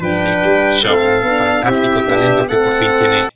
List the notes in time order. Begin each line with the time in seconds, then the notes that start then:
0.00 F3 D4 B4 G5
0.43 G3
0.82 A3 C4 A4 F5
1.22 B3 D4
1.64 C4 E4 G4 E5
2.06 B3 D4
2.48 A3 C4 A4 F#5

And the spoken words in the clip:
Nick Chubb, un fantástico talento que por fin tiene